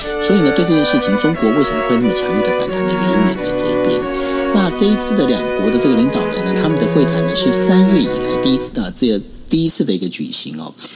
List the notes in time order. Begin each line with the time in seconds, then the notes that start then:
0.00 D4 A4 D5 F#5
0.38 C#4
0.68 B3 B4 G5
1.03 F#5
1.34 A#3 F#4 C#5 E5
2.02 B3 B4 D5
2.67 F#3 A#4 C#5
3.05 E4
3.34 B2 D4 F#4 B4
4.01 A#3 C#4 C#5
4.68 B3 D#5
5.35 F#4 B4
5.70 A#3
6.03 G#3 G#4
6.36 F#3
6.67 E3 C#5
7.37 F#3 F#4 A#4
7.86 E4
8.01 B2 D#4 F#4 B4